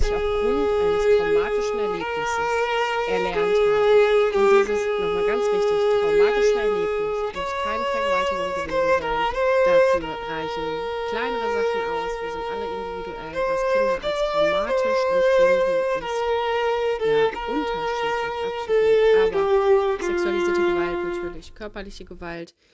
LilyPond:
\new Staff \with { instrumentName = "violin" } { \time 4/4 \tempo 4 = 90 gis'2. ais'4~ | ais'4 gis'4. g'8 gis'4~ | gis'2. cis''4~ | cis''4 c''8 ais'8 c''4 ais'4~ |
ais'1 | c''4 d''4 c''2 | ais'4. a'8 ais'2 | a'4 g'4 f'2 | }